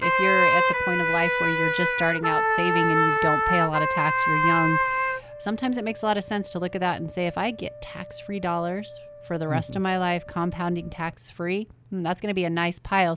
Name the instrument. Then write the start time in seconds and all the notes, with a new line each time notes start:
trumpet
0.01 C5
0.73 B4
2.22 A4
3.73 C5
5.20 D5